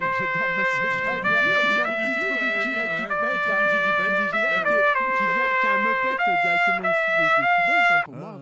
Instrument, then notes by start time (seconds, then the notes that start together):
trumpet
0.00 C5
1.23 D5
1.84 E5
3.09 D5
4.32 E5
4.64 D5
4.95 C5
6.18 F5
6.83 E5
7.41 F5